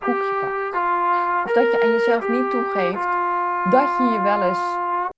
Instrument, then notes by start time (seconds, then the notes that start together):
trombone
0.02 G4
0.73 F4
1.46 A#4
2.21 G4
2.94 F4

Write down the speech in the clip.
koekje pakt. Of dat je aan jezelf niet toegeeft dat je je wel eens